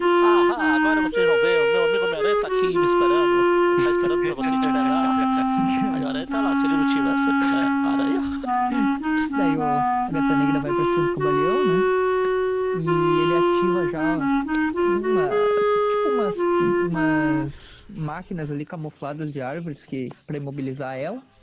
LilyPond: \new Staff \with { instrumentName = "clarinet" } { \time 4/4 \tempo 4 = 110 f'4 dis'4 ais'2 | gis'8 fis'8 f'2. | c'2.~ c'8 cis'8~ | cis'2.~ cis'8 b8 |
cis'8 dis'8 cis'8 b4 cis'4 f'8~ | f'8 fis'2. f'8~ | f'4. dis'8 cis'8 dis'8 f'8 fis'8 | gis'2 f'4 dis'4 | }